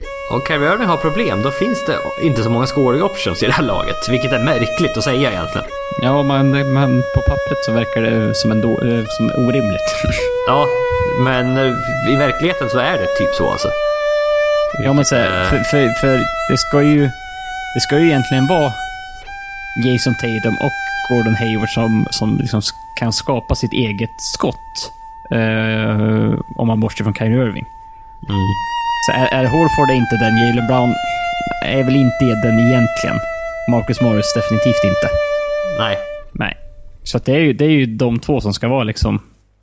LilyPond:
\new Staff \with { instrumentName = "violin" } { \time 4/4 \tempo 4 = 53 cis''2. dis''4~ | dis''4 cis''2. | dis''4 b'4 e''4 cis''4 | d''4 e''2 fis''4~ |
fis''4 g''2. | a''1~ | a''4 ais''4 a''8 g''8 f''4 | e''2 d''2 | }